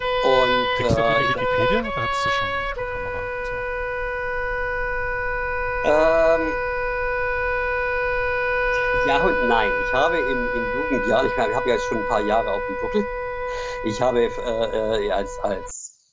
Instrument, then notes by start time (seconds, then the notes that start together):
oboe
0.00 B4
0.96 C#5
1.37 B4
1.83 C#5
2.76 B4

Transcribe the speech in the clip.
Und, Extra für die äh, Wikipedia oder hattest du schon eine Kamera und so? Ähm, ja und nein. Ich habe im, in Jugendjahren, ich habe ja jetzt schon ein paar Jahre auf dem Buckel. Ich habe äh, äh, als, als